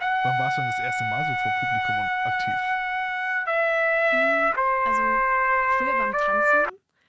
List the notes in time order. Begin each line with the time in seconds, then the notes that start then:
0.00 F#5
3.46 E5
4.56 C5
6.12 D5